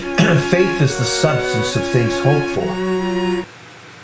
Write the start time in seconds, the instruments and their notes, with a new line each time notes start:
0.00 cello C#4, viola F4, violin C#5 G#5
0.86 cello A#3, viola F#4, violin F#5
1.31 cello B3
1.71 cello C#4, viola F4, violin G#5
2.57 cello F#3, viola F#4, violin A#5
3.00 viola F4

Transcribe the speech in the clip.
faith is the substance of things hoped for.